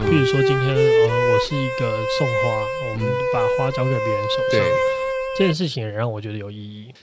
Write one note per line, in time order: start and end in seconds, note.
0.02 0.74 G4
0.74 1.08 A4
1.08 1.45 B4
1.49 2.97 C5
2.99 3.69 B4
3.69 5.54 C5